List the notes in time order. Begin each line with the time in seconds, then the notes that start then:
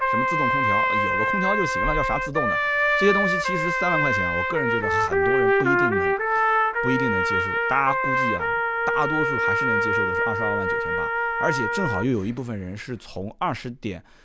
0.00 C5
2.34 D5
3.44 C5
4.54 A#4
4.82 A4
5.11 G4
5.64 F4
5.90 G4
6.18 A4
6.74 A#4
7.85 C5
8.39 A#4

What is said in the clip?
什么自动空调，有个空调就行了，要啥自动的？这些东西其实三万块钱啊，我个人觉得很多人不一定能，不一定能接受。大家估计啊，大多数还是能接受的是二十二万九千八，而且正好又有一部分人是从二十点